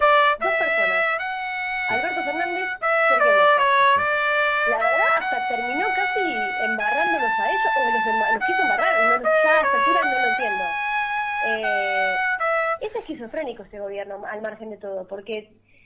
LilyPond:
\new Staff \with { instrumentName = "trumpet" } { \time 4/4 \tempo 4 = 150 d''4 e''2 fis''4~ | fis''2. e''4 | d''4 cis''4 d''2 | e''4 fis''2.~ |
fis''4 gis''4 a''2~ | a''4 fis''4 e''4 dis''4 | cis''4 fis''4 gis''2~ | gis''4 fis''2 e''4 | }